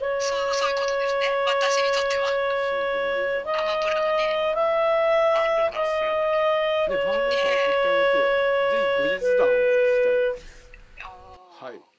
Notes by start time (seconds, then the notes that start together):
0.00 C#5
3.45 D#5
4.54 E5
5.74 D#5
6.88 C#5
9.20 B4